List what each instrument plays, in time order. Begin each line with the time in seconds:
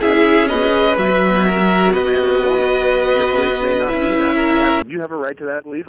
0.00 cello C#4, viola E4, violin G#4 E5
0.47 viola G#4, violin B4 D#5
0.97 cello F#3, viola F#4, violin E5
1.47 violin A#4
1.92 cello B3, violin B4 D#5
3.87 cello C#4, viola E4, violin E5
4.35 violin A#4